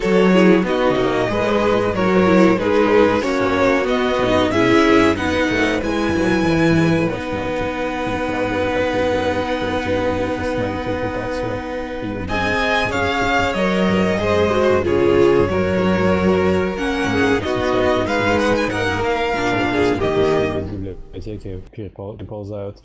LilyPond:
<<
  \new Staff \with { instrumentName = "violin" } { \time 4/4 \tempo 4 = 93 cis''4 dis''2 cis''4 | b'4 cis''4 dis''4 e''4 | fis''4 gis''2 fis''4~ | fis''1~ |
fis''2. gis''4 | f''4 dis''2 cis''4~ | cis''2 fis''4 dis''4 | f''8 fis''16 gis''16 fis''8 f''4. dis''4 | }
  \new Staff \with { instrumentName = "violin" } { \time 4/4 a'8 gis'8 fis'4 b'4 ais'4 | gis'4 fis'2 gis'4 | b'1~ | b'1~ |
b'2. dis''4 | cis''2 c''4 gis'4 | ais'2~ ais'8 gis'8 fis'4 | b'4 ais'4. gis'8 g'4 | }
  \new Staff \with { instrumentName = "viola" } { \time 4/4 fis'8 e'8 dis'4 gis'4 fis'8 e'8 | dis'4 cis'4 b8 dis'8 e'4 | dis'4 e'2 dis'4~ | dis'1~ |
dis'2. gis'4~ | gis'4 ais'4 gis'8 fis'8 f'4 | fis'2 cis'4 dis'4~ | dis'2 d'4 ais4 | }
  \new Staff \with { instrumentName = "cello" } { \time 4/4 fis4 b8 ais8 gis4 fis4 | gis4 ais4 b4 cis'4 | b8 a8 gis8 fis8 e4 b4~ | b1~ |
b2. c'4 | cis'4 fis4 gis4 cis4 | fis2 ais4 b4 | gis4 ais4 ais,4 dis4 | }
>>